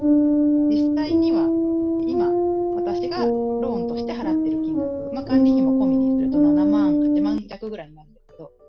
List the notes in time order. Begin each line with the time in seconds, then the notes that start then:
0.00 D4
1.09 E4
2.12 F4
3.17 A#3
4.22 D#4
4.74 C#4
5.29 C4
6.32 D4